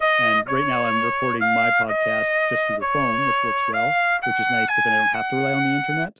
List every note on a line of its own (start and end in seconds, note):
0.00 0.46 D#5
0.46 1.40 C#5
1.40 1.86 F5
1.87 2.80 D#5
2.80 3.73 C#5
3.73 4.20 F5
4.21 4.68 F#5
4.68 5.14 G#5
5.14 6.08 F#5